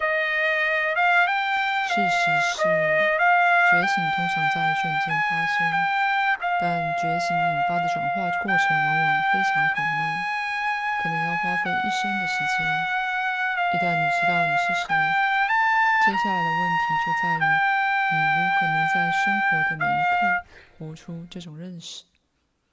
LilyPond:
\new Staff \with { instrumentName = "trumpet" } { \time 4/4 \tempo 4 = 94 dis''4. f''8 g''4 f''4 | dis''4 f''4 g''2 | gis''4 g''4 f''2~ | f''4~ f''16 g''2 gis''8.~ |
gis''2~ gis''16 fis''4.~ fis''16~ | fis''4~ fis''16 f''2 g''8.~ | g''16 a''4 ais''2 g''8.~ | g''2. f''4 | }